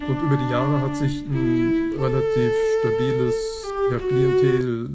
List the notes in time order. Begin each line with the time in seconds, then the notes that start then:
0.00 D4
1.34 E4
1.98 A4
3.63 G4
3.99 F#4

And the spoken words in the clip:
Und über die Jahre hat sich ein relativ stabiles Ich habe Klientel,